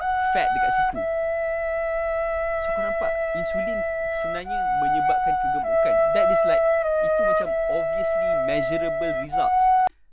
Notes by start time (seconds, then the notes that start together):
0.00 F#5
0.94 E5
4.42 F#5
5.63 E5
6.83 D#5
7.44 E5
9.28 F#5